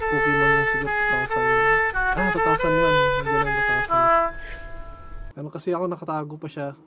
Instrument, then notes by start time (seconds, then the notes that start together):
oboe
0.00 A4
0.85 G#4
1.29 A4
1.93 F#4
2.16 G#4
2.36 A4
2.58 B4
3.25 A4
3.44 G#4
3.88 E4